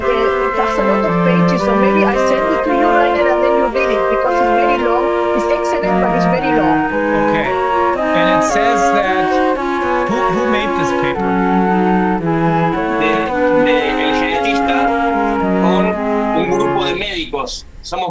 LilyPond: <<
  \new Staff \with { instrumentName = "flute" } { \time 4/4 \tempo 4 = 113 e''2 d''2 | dis''4 f''4 d''4 dis''4 | f''4 d''2 dis''4 | fis''4 gis''4 ais''4 gis''4 |
f''4 fis''4 gis''4 ais''8 gis''8~ | gis''4 fis''2 gis''4 | fis''2. f''4~ | f''4 dis''2 cis''4 | }
  \new Staff \with { instrumentName = "flute" } { \time 4/4 c''2. b'4 | c''2 ais'4 c''4~ | c''4 ais'2.~ | ais'4 b'4 cis''4 dis''4 |
cis''4. c''8 cis''2~ | cis''8 b'8 a'2 gis'4 | cis''4 b'4 gis'2 | ais'2 gis'2 | }
  \new Staff \with { instrumentName = "clarinet" } { \time 4/4 g'4 a'2 g'4~ | g'4 f'2 g'4 | f'2. ais4 | dis'2 fis'8 f'8 dis'4 |
gis'4 fis'4 f'4 fis'4 | f'4 cis'4 dis'4 e'4~ | e'4 d'4 dis'4 cis'4~ | cis'2 c'4 f'4 | }
  \new Staff \with { instrumentName = "cello" } { \time 4/4 c'8 b8 a8 g8 f4 g4 | c'8 ais8 a4 ais2 | a4 ais2 fis8 f8 | dis4 gis4 ais4 c'4 |
cis'4 dis'4 cis'8 b8 ais8 b8 | cis'4 fis2 e4 | a4 b4 c'4 cis'8 c'8 | ais8 gis8 fis4 gis4 cis4 | }
>>